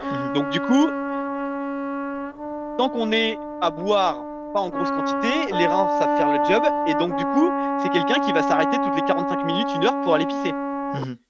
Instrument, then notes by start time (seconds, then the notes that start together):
trombone
0.00 C#4
2.35 D4
4.71 C#4
5.51 D4
7.07 C#4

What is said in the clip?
Mmh Donc, du coup, tant qu'on est à boire pas en grosse quantité, les reins savent faire le job, et donc du coup, c'est quelqu'un qui va s'arrêter toutes les 45 minutes, une heure pour aller pisser. Mhm.